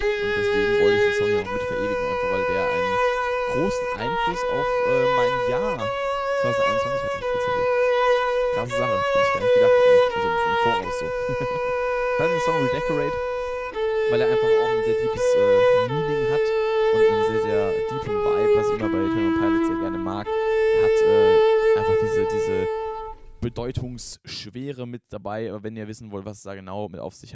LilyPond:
\new Staff \with { instrumentName = "violin" } { \time 4/4 \tempo 4 = 83 gis'2 b'2~ | b'4. ais'8 b'2 | cis''2 b'2 | cis''4 b'4 ais'4 b'4~ |
b'2. a'4~ | a'4 b'4 a'2~ | a'4 gis'4 e'2 | a'1 | }